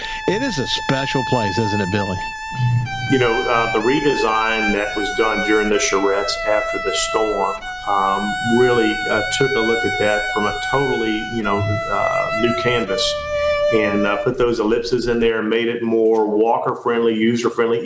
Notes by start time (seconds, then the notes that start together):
0.00 A5
2.85 G5
3.80 A5
4.28 G5
4.75 F#5
5.73 E5
7.61 F#5
11.43 E5
12.87 D5